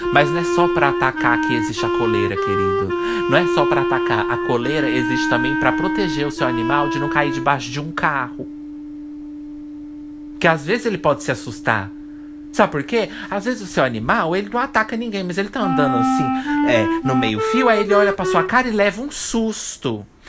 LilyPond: \new Staff \with { instrumentName = "clarinet" } { \time 4/4 \tempo 4 = 104 f'2 dis'4 f'4 | g'4 f'2. | dis'2. e'4~ | e'4 d'2.~ |
d'1~ | d'1~ | d'2. c'4~ | c'8 d'8 e'8 c'8 a'4 g'8 fis'8 | }